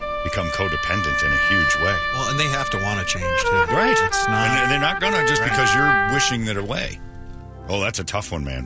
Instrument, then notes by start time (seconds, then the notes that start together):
oboe
0.00 D5
3.20 C5
3.43 A#4
3.66 A4
4.10 G4
5.01 A4
5.48 G4